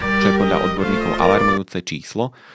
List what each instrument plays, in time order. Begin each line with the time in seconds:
0.00 double bass G3, cello G4, viola A#4, oboe D5
0.40 oboe D#5
0.77 double bass A3, cello F4, viola C5, oboe F5
1.00 oboe D#5
1.19 double bass A#3, viola A#4, oboe D5
1.39 viola D5